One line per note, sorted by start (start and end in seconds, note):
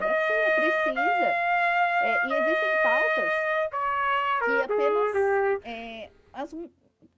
0.00 0.94 D#5
0.95 2.29 F5
2.29 3.70 D#5
3.72 4.41 C#5
4.41 4.64 A#4
4.69 5.14 G#4
5.14 5.61 G4